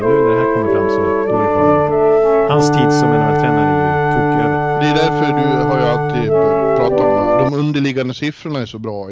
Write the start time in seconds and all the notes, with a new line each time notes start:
0.00 A3 E4 A4 C5
0.63 G3 C#5
1.26 F#3 D4 D5
1.58 D3
1.86 A3 E5
2.20 C#4
2.49 D3 D4 F#5
6.25 A3 C#4 E5
6.57 G4
6.89 B3 D4 D5
7.19 F4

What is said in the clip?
Och nu när det här kommer fram så då är det bara att Hans tid som NHL-tränare är ju tok över. Det är därför du har ju alltid pratat om de underliggande siffrorna är så bra